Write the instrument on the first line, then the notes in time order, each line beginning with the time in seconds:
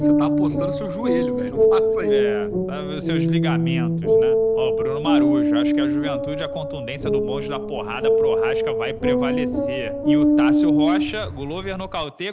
tuba
0.00 D4
0.54 C#4
1.02 B3
1.55 A3
2.02 G#3
2.52 F#3
3.02 E3
4.05 A3
5.04 D4
6.01 C#4
7.04 G#3
8.00 A3
9.01 B3
9.54 C#4
10.03 D4